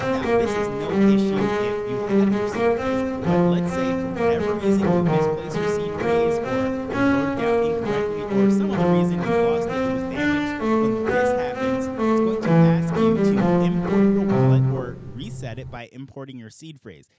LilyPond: \new Staff \with { instrumentName = "double bass" } { \time 4/4 \tempo 4 = 130 c'8 ais8 gis4 g4 gis4~ | gis8 g8 gis8 ais8 c'4 f4 | c'4 ais8 gis8 g8 f8 dis4 | gis4 ais4 c'4 cis'4 |
ais4 gis4 g4 f4 | ais4 c'4 d'4 a4 | b4 c'4 a4 e4 | a8 g8 f4 g4 c4 | }